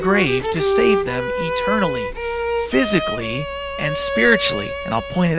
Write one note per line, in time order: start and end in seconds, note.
0.00 0.26 F#4
0.26 0.40 G4
0.42 0.55 A4
0.57 1.06 G4
1.06 2.12 B4
2.15 2.68 A#4
2.71 3.19 D#5
3.19 5.31 C#5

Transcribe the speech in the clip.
grave to save them eternally, physically and spiritually. And I'll point it